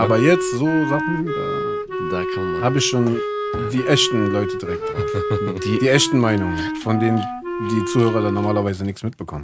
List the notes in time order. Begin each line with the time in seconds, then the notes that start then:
0.00 F#4
0.62 D#4
1.23 G#4
1.88 F#4
3.10 G#4
3.73 F#4
4.62 G#4
4.79 A4
4.94 G#4
5.55 F#4
5.90 E4
6.19 D#4
6.81 B3
7.42 F4